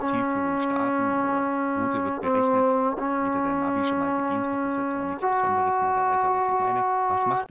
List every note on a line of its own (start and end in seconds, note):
0.00 2.22 C#4
2.22 2.97 C4
2.98 5.21 C#4
5.21 7.46 F#4